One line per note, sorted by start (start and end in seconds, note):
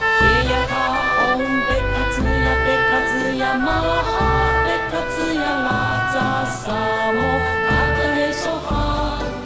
0.00 0.44 A4
0.46 0.67 B4
0.67 0.89 C#5
0.92 1.37 D5
1.38 1.77 C#5
1.77 2.22 B4
2.23 3.35 A4
3.38 3.58 G4
3.58 3.81 F#4
3.82 4.04 B4
4.04 4.92 A4
4.92 5.34 B4
5.34 6.68 F#4
6.74 8.53 A4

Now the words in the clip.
エヤタオンベカツヤベカツヤマハベカツヤラザサモカタヘソハ